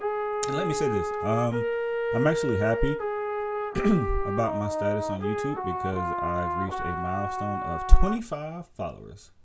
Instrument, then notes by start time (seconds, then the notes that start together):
trombone
0.00 G#4
1.52 A#4
2.99 G#4
3.74 G4
4.45 D#4
5.20 G#4
5.56 F#4
5.94 F4
6.70 F#4